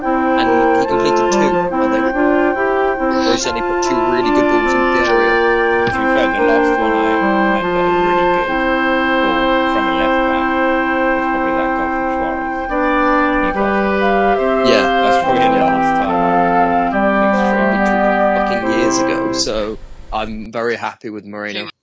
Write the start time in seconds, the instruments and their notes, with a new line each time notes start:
0.00 bassoon C4, clarinet E4, oboe C5, flute G5
0.44 bassoon A#3
0.83 bassoon A3, clarinet F4, flute A5
1.29 bassoon G3
1.51 bassoon F3
1.68 bassoon C4, clarinet E4, flute G5
2.13 bassoon D4, clarinet F4
2.54 bassoon E4, clarinet G4
2.96 bassoon C4, clarinet E4
3.39 bassoon F4, clarinet F4, flute A5
3.83 bassoon E4
4.22 bassoon D4, oboe D5
4.63 bassoon C4
5.06 bassoon A#3, flute G5
5.91 bassoon C4, clarinet E4, oboe C5
6.35 bassoon A#3, clarinet D4
6.76 bassoon A3, clarinet E4
7.20 bassoon G3
7.59 bassoon F3, clarinet F4, flute A5
8.47 bassoon C4, clarinet E4, flute G5
12.68 bassoon B3, clarinet D4, oboe D5
13.53 bassoon G3, clarinet G4, oboe B4
14.00 flute F5
14.35 bassoon C4, oboe C5, flute E5
14.80 flute F5
15.20 bassoon E3, clarinet C4, flute G5
15.66 oboe G4
16.07 bassoon F3, oboe A4, flute F5
16.90 bassoon G3, oboe G4, flute D5
17.32 clarinet B3, flute C5
17.56 clarinet A3
17.75 clarinet B3, flute D5
18.60 bassoon C3, clarinet E4, flute C5